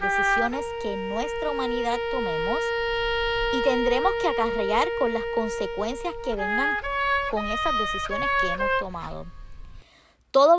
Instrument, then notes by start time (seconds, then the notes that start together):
oboe
0.00 G4
0.51 A#4
6.37 G#4
6.82 C#5
7.36 D#5
8.09 C#5
8.58 C5